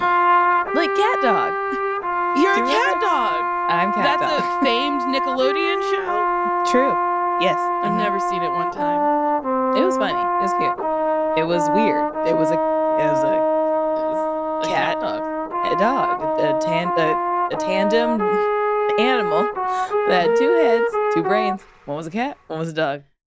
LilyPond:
\new Staff \with { instrumentName = "trombone" } { \time 4/4 \tempo 4 = 89 f'4 g'2 f'4~ | f'1 | g'4 f'2.~ | f'4 d'4 c'4 f'4 |
dis'4 d'4 dis'2~ | dis'2. f'4 | dis'4 f'4 dis'4 gis'4~ | gis'4 fis'8 gis'8 ais'4 gis'8 fis'8 | }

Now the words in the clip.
like cat dog. You're Do a you cat dog. I'm cat That's dog. a famed Nickelodeon show. True. Yes. I've Mhm. never seen it one time. It was funny. It was cute. It was weird. It was a it was a, It was a Cat. cat dog. a dog, a, a tan a, a tandem animal that had two heads, two brains. One was a cat, one was a dog.